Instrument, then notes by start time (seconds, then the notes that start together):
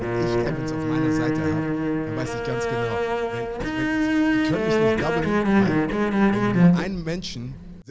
cello
0.00 A#2
0.49 D#3
2.25 A#3
3.64 D#4
4.53 A3
5.00 A#3
5.24 G#3
5.46 G3
5.66 D#3
5.91 G#3
6.12 G3
6.33 G#3
6.54 F3